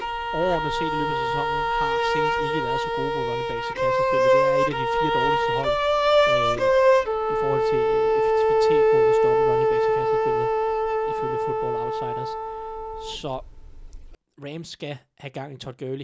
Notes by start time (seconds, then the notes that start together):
0.00 A#4
3.76 C5
4.71 A#4
5.63 D5
6.58 C5
7.05 A4